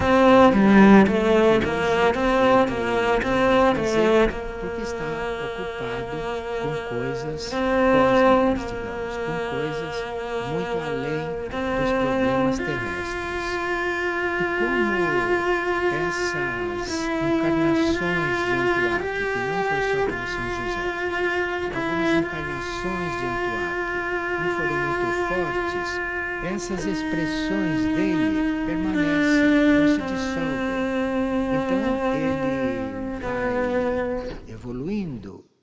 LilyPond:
\new Staff \with { instrumentName = "cello" } { \time 4/4 \tempo 4 = 56 c'8 g8 a8 ais8 c'8 ais8 c'8 a8 | ais2. c'4 | ais2~ ais8. c'4 f'16~ | f'2.~ f'8. e'16~ |
e'8. f'4 g'4 f'4~ f'16~ | f'16 e'8 f'2.~ f'16~ | f'4 dis'2 d'4 | c'2. b4 | }